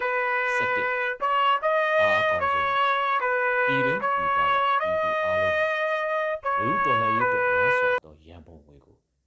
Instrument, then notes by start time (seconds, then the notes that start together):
trumpet
0.00 B4
1.20 C#5
1.61 D#5
2.40 C#5
3.20 B4
4.00 C#5
4.79 D#5
6.43 C#5
7.20 B4